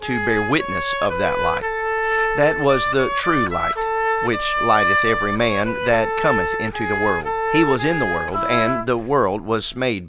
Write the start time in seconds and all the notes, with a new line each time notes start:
0.00 G#4
0.57 C#5
1.09 B4
1.61 A4
2.68 D5
2.97 C#5
3.22 D5
3.50 E5
3.75 A4
4.32 D5
5.39 C#5
5.64 B4
5.91 A4
6.72 G#4
7.24 A4
7.77 G#4
8.32 E4